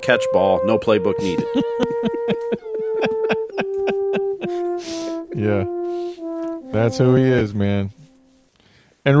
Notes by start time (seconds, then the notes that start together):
0.00 C5
0.84 A#4
2.61 A4
3.50 G4
4.38 F4
4.82 E4
5.28 F4
6.16 E4
6.61 C4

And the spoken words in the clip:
catch ball, no playbook needed. yeah, that's who he is, man. And